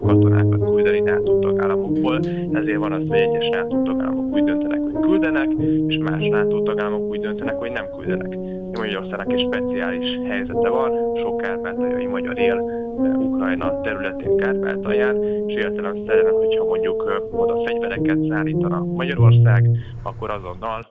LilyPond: \new Staff \with { instrumentName = "tuba" } { \time 4/4 \tempo 4 = 97 gis,4 gis4 g4 dis8 f8 | dis4 ais4 c'4 d'4 | dis'4 dis4 gis2 | cis'4 fis2 b4~ |
b4 ais2 b4 | ais4 c'4 cis'4 g4 | gis2 a2 | ais4 dis4 f4 ais,4 | }